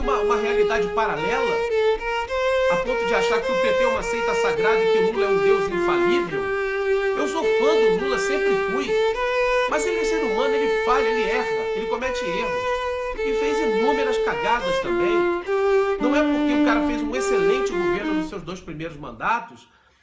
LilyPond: \new Staff \with { instrumentName = "violin" } { \time 4/4 \tempo 4 = 105 gis'2 ais'4 a'8 ais'8 | c''4 ais'4 c''4 ais'4 | a'4 g'4 f'4 g'4~ | g'4 a'4 g'4. a'8 |
b'4 a'2.~ | a'4 b'2 a'4~ | a'4 ais'8 c''8 f'4 g'4 | d'2 g'4 f'8 dis'8 | }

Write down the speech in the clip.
uma, uma realidade paralela a ponto de achar que o PT é uma seita sagrada e que o Lula é um deus infalível? Eu sou fã do Lula, sempre fui. Mas ele é ser humano, ele falha, ele erra, ele comete erros. E fez inúmeras cagadas também. Não é porque o cara fez um excelente governo nos seus dois primeiros mandatos